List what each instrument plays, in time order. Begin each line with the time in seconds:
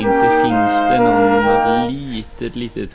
0.00 bassoon A#3, clarinet C#4, oboe G4
0.06 flute G5
0.25 clarinet D#4
0.48 bassoon G#3, oboe C5, flute F5
0.96 bassoon A#3, clarinet D4, oboe A#4
1.41 bassoon D#3, clarinet A#3, flute G5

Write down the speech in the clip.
inte finns det någon, något litet, litet